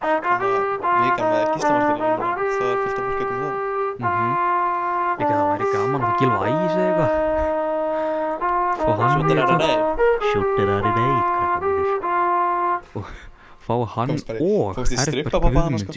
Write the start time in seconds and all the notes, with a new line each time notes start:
0.02 D#4
0.23 F4
0.39 G4
0.82 F4
1.19 D#4
1.61 D4
1.99 D#4
2.21 F4
2.36 G4
4.02 F4
5.18 D4
5.58 G4
6.00 F4
6.42 D#4
8.40 F4
8.78 D#4
9.00 F4
9.22 G4
9.40 F4
9.61 D#4
9.97 A#4
10.20 G#4
10.40 G4
10.82 F4
11.61 G4
12.02 F4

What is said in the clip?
Anna, vikan með gíslamartinni Ég meina, það er fyllt af fólki að koma í það. Mm Líka það væri gaman að fá Gilva Ægis eða eitthvað. Fá hann í þetta er þetta að reyð Shooter are day, krakka mínir. Og fá hann Komst í- og í Herbert Guðmunds sko.